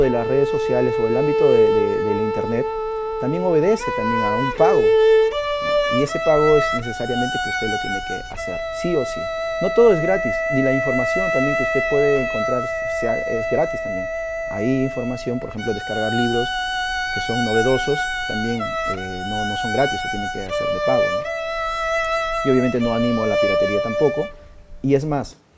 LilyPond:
\new Staff \with { instrumentName = "violin" } { \time 4/4 \tempo 4 = 79 a'1~ | a'4 b'4 a'4 d''4 | e''4 fis''2 e''4~ | e''1~ |
e''1~ | e''8 fis''2.~ fis''8~ | fis''8 e''8 fis''2 d''4 | e''2 d''2 | }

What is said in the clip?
de las redes sociales o el ámbito de, la Internet también obedece también a un pago. Y ese pago es necesariamente que usted lo tiene que hacer, sí o sí. No todo es gratis, ni la información también que usted puede encontrar sea, es gratis también. Hay información, por ejemplo, descargar libros que son novedosos, también eh, no, no, son gratis, se tiene que hacer de pago. ¿no? Y obviamente no animo a la piratería tampoco. Y es más,